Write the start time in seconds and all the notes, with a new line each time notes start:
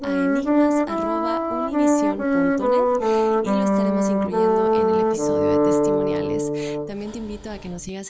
0.00 C#4
0.44 D4
0.87 E4
1.71 D4
2.17 C#4
2.59 B3
3.00 A3
3.44 G3
4.30 A3
5.15 D3